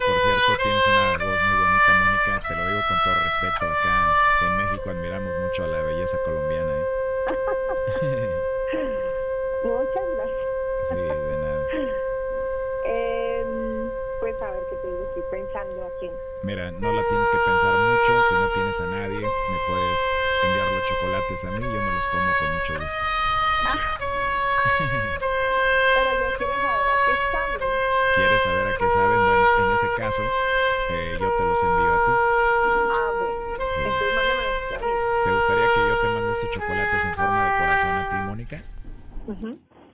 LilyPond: \new Staff \with { instrumentName = "oboe" } { \time 4/4 \tempo 4 = 50 b'8 c''8 d''4 e''4 d''4 | c''1~ | c''1~ | c''2 ais'2 |
c''2 cis''4 dis''4 | cis''4 c''4 cis''4 c''4 | ais'4 c''4 ais'2 | c''4 ais'4. gis'8 g'4 | }